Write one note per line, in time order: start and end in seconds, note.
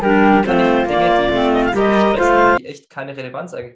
0.00 0.43 G3
0.00 0.43 D4
0.00 0.44 G4
0.00 0.44 A#4
0.43 0.85 A3
0.43 0.86 C4
0.43 1.75 F4
0.43 0.87 C5
0.85 1.28 A#3
0.85 1.32 A#3
0.85 1.53 D5
1.29 1.72 A3
1.29 1.72 C4
1.53 1.64 D#5
1.64 1.75 F5
1.72 2.16 G3
1.72 2.15 G4
1.72 2.16 A#4
1.72 2.18 D#5
2.15 2.58 A3
2.15 2.58 F4
2.15 2.58 C5
2.15 2.58 F5